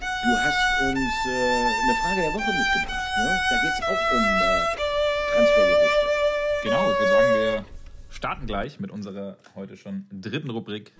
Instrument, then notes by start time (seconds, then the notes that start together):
violin
0.00 F#5
0.95 A5
2.37 G5
2.88 F#5
3.81 E5
4.77 D5
6.65 C#5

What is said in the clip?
Du hast uns äh, eine Frage der Woche mitgebracht. Ne? Da geht es auch um äh, Transfergerüchte. Genau, ich würde sagen, wir starten gleich mit unserer heute schon dritten Rubrik.